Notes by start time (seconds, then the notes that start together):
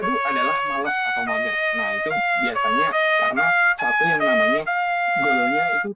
0.01 C#5
0.85 F#5
1.26 D#5
2.10 F5
2.54 C#5
2.92 D#5
3.35 F5
3.78 G#5
4.19 D#5
4.66 F5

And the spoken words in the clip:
tuh adalah males atau mager. Nah, itu biasanya karena satu yang namanya goalnya itu